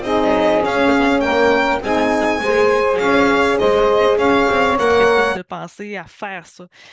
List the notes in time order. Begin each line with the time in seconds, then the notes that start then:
0.00 C4 D#4 G#4 D#5
0.62 C#4 F5
1.20 A#3 A#4 G5
1.80 C4 D#4 G#4 G#5
2.39 G#3 G#4 C5
2.98 C#4 C#5 F5
3.58 G#3 C5 D#5
4.17 C#4 C#5 F5
4.49 C4
4.78 A#3 A#4 F#5